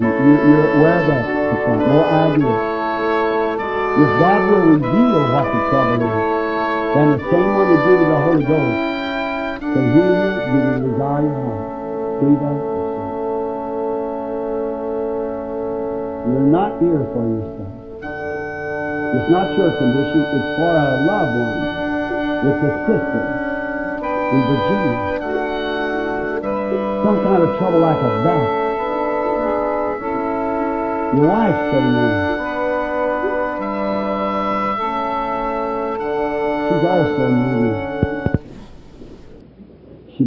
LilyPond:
<<
  \new Staff \with { instrumentName = "oboe" } { \time 4/4 \tempo 4 = 50 a'4. b'8 cis''4 d''4 | e''8 d''8 cis''4 d''4 g''4 | fis''4 e''2.~ | e''2. fis''4~ |
fis''1 | g''4 fis''4 e''2~ | e''2 fis''2 | e''2 fis''2 | }
  \new Staff \with { instrumentName = "saxophone" } { \time 4/4 e'4 fis'8 gis'8 a'2 | b'4 a'4 g'8 fis'8 e'4 | a'1~ | a'1~ |
a'1 | b'4 fis'4 b'4. a'8~ | a'8 gis'8 a'2 b'4~ | b'4 a'2. | }
  \new Staff \with { instrumentName = "horn" } { \time 4/4 cis'4 d'4 e'4 fis'4 | e'2 d'4 e'4 | d'4 cis'2.~ | cis'2. d'4~ |
d'1~ | d'2. cis'4 | d'4 e'4 d'2~ | d'4 cis'4 d'4 cis'4 | }
  \new Staff \with { instrumentName = "bassoon" } { \time 4/4 a4 d4 a4 gis8 fis8 | gis4 a4 b4 cis'4 | d'4 a2.~ | a2. d4~ |
d2 d'4 cis'4 | b4 a4 g4 a4 | b4 cis'4 d'4 b4 | g4 a4 d2 | }
>>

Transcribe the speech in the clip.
you. you. You're aware of that. That's right. No idea. If God will reveal what the trouble is, then the same one that gave you the Holy Ghost can heal you, give you the desire of your heart. Believe that? Yes, sir. You're not here for yourself. It's not your condition. It's for a loved one. It's a sister in Virginia. Some kind of trouble like a back. Your wife's sitting there. She's also needy. She